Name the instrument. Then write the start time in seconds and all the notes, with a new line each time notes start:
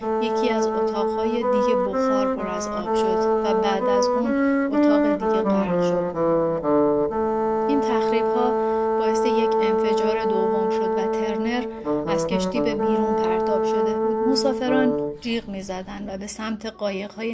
bassoon
0.00 A3
1.40 B3
1.92 C4
2.36 G#3
2.84 A3
3.78 B3
4.22 C#4
4.71 D4
5.20 A3
5.43 G3
5.66 F3
6.13 E3
6.61 D3
7.09 A3
11.83 D3
12.04 E3
12.29 F#3
12.52 D3
12.77 A3
14.64 D3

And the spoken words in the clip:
یکی از اتاقهای دیگه بخار پر از آب شد و بعد از اون اتاق دیگه غرق شد. این تخریب ها باعث یک انفجار دوم شد و ترنر از کشتی به بیرون پرتاب شده بود مسافران جیغ می زدن و به سمت قایقهای